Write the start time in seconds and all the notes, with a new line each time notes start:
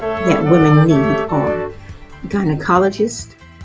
0.00 A3 A4 C#5 E5
0.25 G3
0.42 F#3 D5 F#5
0.66 D3
0.75 G5
0.88 A3 G4 C#5 E5
1.27 D3 F#4 A4 D5